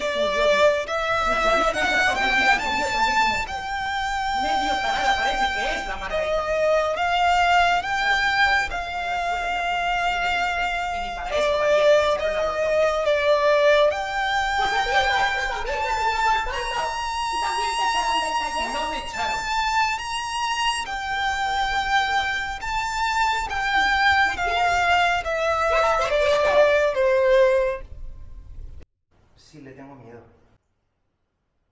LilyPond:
\new Staff \with { instrumentName = "violin" } { \time 4/4 \tempo 4 = 69 d''4 e''4 fis''8 g''8 a''4 | g''2. dis''4 | f''4 g''4 f''2~ | f''4 d''4 dis''4 d''4 |
g''2 a''4 ais''4~ | ais''2 a''4 ais''4 | g''2 a''4 g''4 | f''4 e''4 d''4 c''4 | }